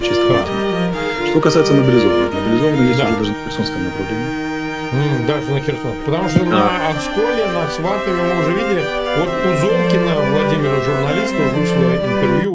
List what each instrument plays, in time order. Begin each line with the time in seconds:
0.00 cello A#3, viola F4, violin A#4 D5
0.24 cello A3
0.43 cello G3, viola G4, violin D#5
0.70 cello F3
0.92 cello D#3, viola G#4, violin F5
1.17 cello D3, viola F4
1.38 cello D#3, viola G4, violin D#5
1.62 cello G3
1.83 cello A#3, viola F4, violin D5
2.09 cello G#3
2.30 cello G3, viola D#4, violin D#5
2.56 cello D#3
2.73 cello A#3, violin F5
3.00 viola D4
3.22 cello D#3, viola D#4, violin G5
6.01 cello D#4
6.21 violin F5
6.45 violin G5
6.68 cello D4, violin C5
6.90 cello C4, viola D4, violin D5
7.15 cello B3
7.38 cello C4, viola G4
7.58 cello B3
7.82 cello C4, violin C5 E5
8.56 violin F5
8.77 cello B3, violin D5 G5
9.05 violin F5
9.23 cello C4, violin C5 E5
9.67 cello F3, viola A4, violin D5
10.12 cello G3, viola G4, violin B4
10.60 cello C4, violin C5 E5
10.86 cello B3
11.05 cello A3, viola C4, violin F5
11.29 cello G3, violin E5
11.53 cello F3, viola A4, violin D5
11.99 cello G3, viola G4, violin B4
12.20 viola F4